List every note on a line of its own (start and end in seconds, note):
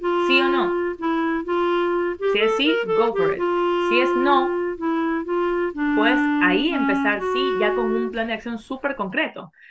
0.00 0.95 F4
0.98 1.44 E4
1.44 2.16 F4
2.19 2.37 G4
2.37 2.61 A4
2.64 2.86 A#4
2.86 3.10 A4
3.12 3.36 G4
3.36 4.77 F4
4.77 5.24 E4
5.24 5.72 F4
5.73 6.67 D4
6.67 7.14 C#4
7.16 8.12 F#4